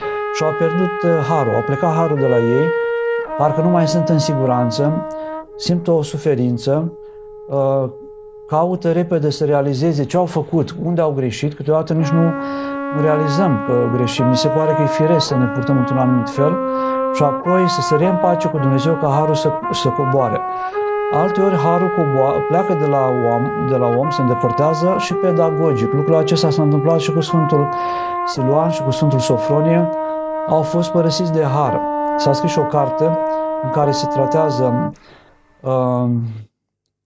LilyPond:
\new Staff \with { instrumentName = "trombone" } { \time 4/4 \tempo 4 = 55 gis'2 ais'4 dis'4~ | dis'4 gis'2.~ | gis'2. cis'4~ | cis'4 dis'4 cis'4 c'4 |
f'8 dis'8 cis'8 dis'8 f'8 fis'8 gis'4~ | gis'2 f'4 g'4~ | g'4 f'4 dis'2~ | dis'4 d'4 dis'4 d'4 | }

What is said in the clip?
și au pierdut uh, harul, au plecat harul de la ei, parcă nu mai sunt în siguranță, simt o suferință, uh, caută repede să realizeze ce au făcut, unde au greșit, câteodată nici nu, nu realizăm că greșim. Ni se pare că e firesc să ne purtăm într-un anumit fel și apoi să se reîmpace cu Dumnezeu ca harul să, să coboare. Alteori harul cobo- pleacă de la, om, de la om, se îndepărtează și pedagogic. Lucrul acesta s-a întâmplat și cu Sfântul Siluan și cu Sfântul Sofronie. au fost părăsiți de har. S-a scris și o carte în care se tratează uh,